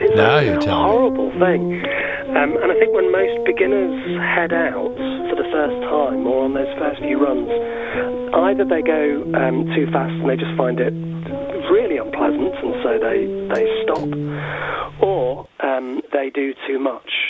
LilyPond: \new Staff \with { instrumentName = "tuba" } { \time 4/4 \tempo 4 = 133 a4 d'4 c'4 f4 | cis'4 c'8 ais8 a4 ais4 | c'4 f4 c'8 b8 c'8 f'8~ | f'8 b4 c'4 cis'4 d'8~ |
d'8 ais4 b4 c'4 b8~ | b8 e2.~ e8~ | e4 cis'2 d'8 cis'8 | b8 a8 g4 a4 d4 | }